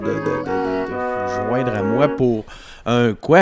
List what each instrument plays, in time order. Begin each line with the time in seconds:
0.00 bassoon C#4, clarinet E4, trumpet G#4, flute C#5
0.20 bassoon B3, clarinet D#4
0.43 bassoon A#3, clarinet C#4, trumpet F#4, flute F#5
0.64 flute E5
0.88 bassoon B3, clarinet B3, flute D#5
1.75 bassoon A#3, clarinet C#4, flute C#5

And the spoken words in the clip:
de- de- de- de- de vous joindre à moi pour un quoi?